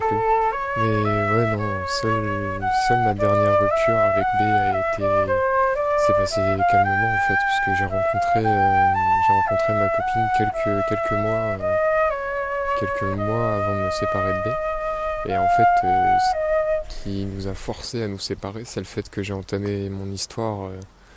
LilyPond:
\new Staff \with { instrumentName = "flute" } { \time 4/4 \tempo 4 = 114 a'4 cis''4 e''4 cis''4~ | cis''4 fis''4 d''4 e''4 | fis''4 e''8 d''8 c''4 d''4 | e''8 f''8 g''2 e''8 f''8 |
g''4 a''4 e''4 fis''4 | e''2 dis''4 cis''4~ | cis''4 dis''2.~ | dis''4 f''4 fis''4 dis''4 | }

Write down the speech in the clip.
plus. Mais ouais, non, seule, seule ma dernière rupture avec B a été. C'est passé calmement en fait, puisque j'ai rencontré, euh, j'ai rencontré ma copine quelques, quelques mois, euh, quelques mois avant de me séparer de B. Et en fait, euh, ce qui nous a forcé à nous séparer, c'est le fait que j'ai entamé mon histoire